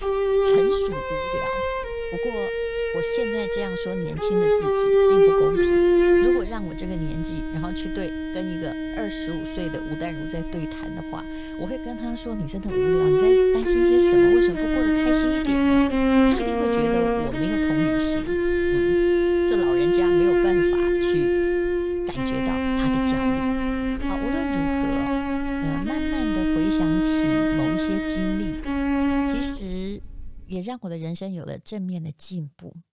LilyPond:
\new Staff \with { instrumentName = "viola" } { \time 4/4 \tempo 4 = 65 g'4 c''4 ais'2~ | ais'8 gis'8 g'4 f'4 dis'4~ | dis'1~ | dis'4.~ dis'16 fis'4 f'4 dis'16~ |
dis'8. cis'8 c'8 ais4 dis'4 f'16~ | f'1 | c'2 cis'2 | dis'2. cis'4 | }